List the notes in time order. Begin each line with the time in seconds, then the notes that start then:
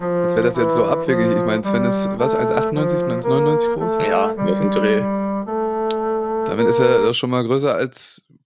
0.00 F3
0.53 E3
1.06 F3
1.63 G3
2.18 A3
2.74 F3
3.22 A#3
3.79 A3
4.36 G3
5.45 A3
6.56 A#3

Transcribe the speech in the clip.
als wäre das jetzt so abwegig. Ich meine, Sven ist was, 1,98, 1,99 groß? Ja, was im Dreh. Damit ist er doch schon mal größer als